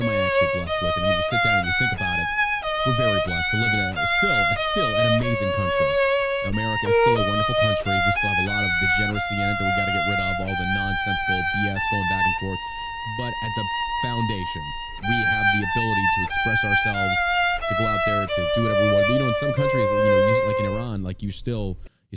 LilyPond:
\new Staff \with { instrumentName = "violin" } { \time 4/4 \tempo 4 = 92 cis''4 dis''4 f''8 fis''8 gis''4 | dis''4 fis''4 f''4 dis''4 | cis''2 ais''8 ais'8 dis''4 | f''8 gis''8 fis''4 f''2 |
g''2 a''4 ais''4~ | ais''2. g''4 | a''4 g''4 f''4 e''4 | d''2 c''2 | }